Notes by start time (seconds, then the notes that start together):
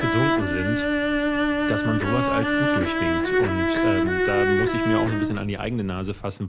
0.00 E4
0.39 D4
2.03 C#4
2.42 D4
2.84 E4
3.24 F#4
3.46 E4
4.06 F#4
4.67 E4
5.09 D#4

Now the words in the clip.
gesunken sind, dass man sowas als gut durchwinkt. Und ähm, da muss ich mir auch so ein bisschen an die eigene Nase fassen,